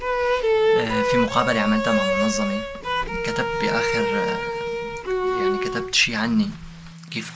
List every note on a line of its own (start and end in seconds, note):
0.00 0.41 B4
0.41 0.85 A4
0.89 1.28 B4
1.28 2.81 C#5
2.83 3.05 B4
3.07 5.04 A#4
5.05 5.92 F#4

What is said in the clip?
آه، في مقابلة عملتها مع منظمة كتبت بآخر آه، يعني كتبت شيء عني كيف